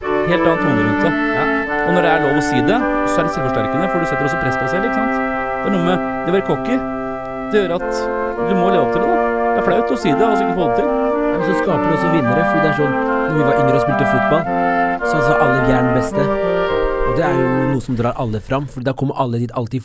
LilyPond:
<<
  \new Staff \with { instrumentName = "flute" } { \time 4/4 \tempo 4 = 108 d''2 e''4 fis''4~ | fis''4 d''4 e''2~ | e''1~ | e''2 c''4 d''4~ |
d''2 f''4 d''4~ | d''8 c''8 d''2 c''4 | d''4 e''4 f''4 d''4 | dis''4 d''4 c''2 | }
  \new Staff \with { instrumentName = "oboe" } { \time 4/4 a'1~ | a'4 g'2.~ | g'1~ | g'2 f'2~ |
f'1~ | f'8 g'8 a'4 g'4. f'8~ | f'4 g'4 a'4 f'4~ | f'4 ais'2 a'4 | }
  \new Staff \with { instrumentName = "clarinet" } { \time 4/4 fis'8 e'8 d'4. cis'8 d'4~ | d'2 c'2~ | c'1~ | c'2. ais4~ |
ais2 c'4 ais8 c'8 | d'8 dis'8 d'8 c'8 ais4 c'4 | ais2 c'4 ais4 | c'4 g'2 f'8 dis'8 | }
  \new Staff \with { instrumentName = "bassoon" } { \time 4/4 d8 e8 fis8. g16 a4 d4~ | d4 b4 c'2 | c1~ | c2 a4 ais4~ |
ais2 a4 ais4~ | ais4 fis4 g4 a4 | ais4 g4 f4 ais4 | a4 g8 f8 dis4 f4 | }
>>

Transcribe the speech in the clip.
Helt annen tone rundt det. Ja. Og når det er lov å si det, så er det selvforsterkende, for du setter også press på deg selv. ikke sant? Det er noe med det å være cocky. Det gjør at du må leve opp til det, da. Det er flaut å si det, og så ikke få det til. Ja, men så skaper det også vinnere, fordi det er sånn Når vi var yngre og spilte fotball, så sa alle vi er den beste. Ja. Og det er jo noe som drar alle fram, for da kommer alle dit alltid